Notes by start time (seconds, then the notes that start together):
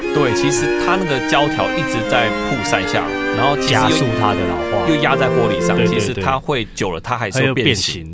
0.00 C#4 F4 G#4 G#5
0.26 A#4
0.39 B4
0.54 D4 A#4
1.02 D#4 G5
1.54 C4 C5
2.03 G#3 F5
2.53 A#3 D4 A#4
2.82 G#4
3.05 B3 G4 G5
3.54 C4 D#5
4.06 A3 F4
4.56 A#3 D5
5.06 E3 G4 C5
5.57 F3 A3 F4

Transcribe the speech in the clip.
对，其实它那个胶条一直在曝晒下，然后加速它的老化，又压在玻璃上，其实它会久了，它还是会变形。